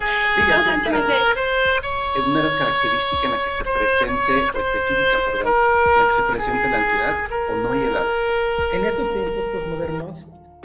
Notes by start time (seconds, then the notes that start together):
0.00 G#4
0.91 A#4
1.35 C5
1.82 C#5
3.65 C5
4.07 C#5
4.54 C5
5.45 A#4
6.38 G#4
7.30 A#4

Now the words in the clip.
y constantemente una característica en la que se presente, o específica, perdón, en la que se presente la ansiedad, o no hay edades? En estos tiempos posmodernos,